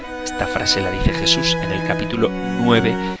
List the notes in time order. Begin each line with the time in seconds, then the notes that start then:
0.00 B3 D#4 B4 F#5
1.05 E3 E4 G#5
1.59 D#4
2.12 F#3 C#4 F#5
2.64 A#4